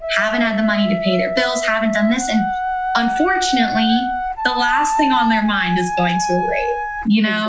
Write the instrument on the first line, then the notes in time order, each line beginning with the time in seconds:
flute
0.00 E5
2.15 F#5
4.36 A5
5.41 G#5